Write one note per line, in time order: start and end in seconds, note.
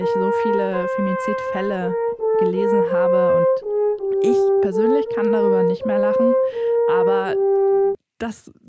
0.00 0.72 A#4
0.72 1.80 C5
1.81 2.17 A#4
2.19 2.53 A4
2.53 2.88 A#4
2.88 3.60 C5
3.61 3.98 G#4
3.99 4.71 G4
4.71 5.05 A4
5.05 5.77 A#4
5.80 6.52 C5
6.52 7.24 A#4
7.24 7.95 G4